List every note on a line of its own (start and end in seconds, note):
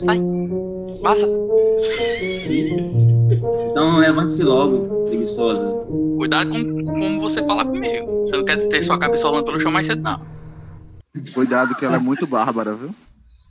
0.00 0.48 F3
0.48 0.97 F#3
1.02 1.48 G#3
1.48 1.96 A3
1.97 2.19 A#3
2.19 2.43 F#3
2.44 2.69 D#3
2.69 2.92 F3
2.92 3.40 A#2
3.43 3.90 A#3
3.90 4.39 D#3
4.42 4.88 G3
4.88 5.36 G#3
5.37 5.86 A#3
5.89 6.86 D#3
6.87 7.36 D#4
7.37 7.59 D4
7.59 7.82 C4
7.82 8.06 A#3
8.06 8.29 G#3
8.29 8.51 G3
8.51 8.75 G#3
8.79 9.03 F3
9.04 9.52 A#3
9.52 10.00 D#3